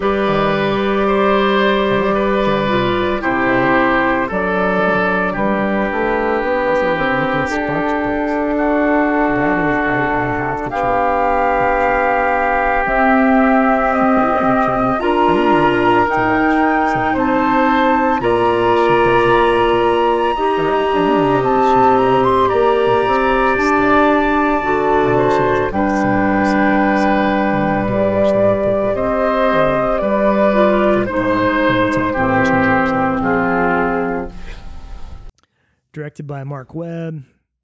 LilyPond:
<<
  \new Staff \with { instrumentName = "flute" } { \time 4/4 \tempo 4 = 56 d''2. c''4 | d''4 b'2 a'4~ | a'2 f''2 | e''4 dis''4 ais''4 g''4 |
a''4 ais''2. | a''8 ais''16 c'''16 ais''4 a''2 | g''2 d''4 dis''4 | d''4 c''2 gis'4 | }
  \new Staff \with { instrumentName = "oboe" } { \time 4/4 b'4 c''4 b'4 g'4 | a'4 g'2. | fis'2 g'2~ | g'2 ais'2 |
c''4 d''2 dis''4~ | dis''4 d''2~ d''8 c''8 | b'2. c''4 | b'4 c''4 g'4 f'4 | }
  \new Staff \with { instrumentName = "clarinet" } { \time 4/4 g'2~ g'8 f'8 e'4 | d'1~ | d'1 | c'2 f'4 dis'4~ |
dis'4 f'2 g'4~ | g'2. fis'4 | d'2 g'2~ | g'8 f'8 dis'4 c'2 | }
  \new Staff \with { instrumentName = "bassoon" } { \time 4/4 g2. c4 | fis4 g8 a8 b8 c'8 d'4~ | d'2 b2 | c'2 d'4 dis'4 |
c'4 ais2 dis'8 d'8 | c'4 ais8 c'8 d'4 d4 | g2. c'4 | g4 gis4 e4 f4 | }
>>